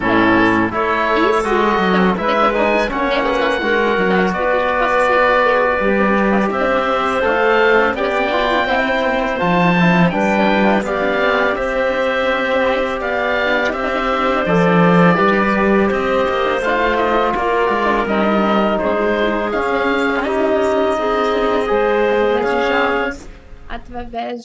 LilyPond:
<<
  \new Staff \with { instrumentName = "oboe" } { \time 4/4 \tempo 4 = 83 a'4 cis''4 dis''4 e''8 gis''8 | fis''2 d''2~ | d''4 e''4 f''4 g''4~ | g''4 a''4 g''4 f''4 |
e''2 f''4 e''4 | d''2 dis''4 f''8 dis''8 | d''4 dis''4 c''4 f''4 | dis''2. f''4 | }
  \new Staff \with { instrumentName = "clarinet" } { \time 4/4 e'4 a'2 b'4 | cis''8 b'8 ais'4 b'2~ | b'4 c''2 d''4 | c''2 b'4 d''4 |
c''2 d''4 c''4~ | c''4 b'4 c''2 | ais'2 gis'2 | g'4 gis'4 c''4 cis''4 | }
  \new Staff \with { instrumentName = "trombone" } { \time 4/4 cis'4 e'4 fis'4 e'8 dis'8 | cis'4 fis'2. | g'2 a'4 g'8 f'8 | e'4 f'8 e'8 d'4 g'4~ |
g'1 | a'4 g'2 f'4~ | f'4 dis'2 cis'4 | dis'2 gis'2 | }
  \new Staff \with { instrumentName = "cello" } { \time 4/4 a,4 a4 gis8 fis8 gis4 | ais4 gis8 fis8 b2 | g4 c'4 a4 b4 | c'4 f4 g4 b4 |
c'2 b4 c'4 | f4 g4 c'8 ais8 a4 | ais8 gis8 g4 gis4 cis'4~ | cis'4 c'4 gis4 cis'4 | }
>>